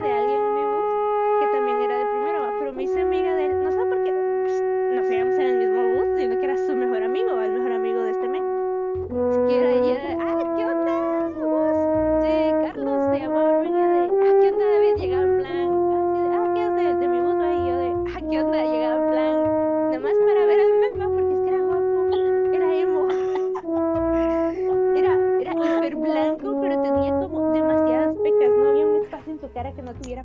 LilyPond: \new Staff \with { instrumentName = "horn" } { \time 4/4 \tempo 4 = 66 gis'2. fis'4~ | fis'1~ | fis'2 b4 e'4~ | e'8 dis'4. cis'8 dis'8 f'8 g'8 |
gis'8 fis'8 f'2. | dis'2 gis'4 fis'4~ | fis'2 e'4 fis'4 | e'8 dis'8 cis'4 dis'4 gis'4 | }